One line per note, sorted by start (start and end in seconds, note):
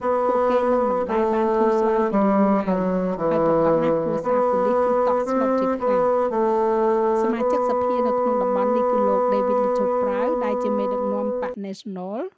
0.00 1.06 B3
1.08 2.11 A3
2.11 2.64 G3
2.65 3.16 F#3
3.16 4.22 E3
4.22 5.25 B3
5.25 5.78 C4
5.79 6.30 B3
6.30 7.35 A3
7.36 11.54 B3